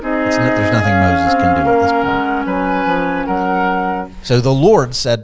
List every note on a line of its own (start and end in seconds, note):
0.00 0.81 C4
0.00 0.81 D#4
0.00 1.65 G#4
0.00 0.82 D#5
0.81 1.22 C#4
0.81 4.08 C#4
0.81 2.02 F5
1.24 1.63 C4
1.63 2.04 A#3
1.63 2.46 A#4
2.02 2.45 G#3
2.02 2.43 F#5
2.45 2.85 F#3
2.45 3.26 B4
2.45 3.25 G#5
2.85 3.26 F3
3.25 4.08 F#3
3.25 4.07 A#4
3.25 4.06 F#5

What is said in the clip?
It's not, there's nothing Moses can do at this point. So the Lord said